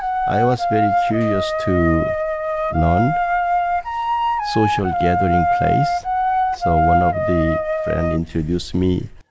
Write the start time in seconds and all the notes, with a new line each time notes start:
0.00 F#5
0.58 F5
1.12 D#5
2.72 F5
3.84 A#5
4.39 G#5
4.82 F#5
4.92 F5
6.01 F#5
6.60 F5
7.12 D#5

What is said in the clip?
I was very curious to learn social gathering place. So one of the friend introduced me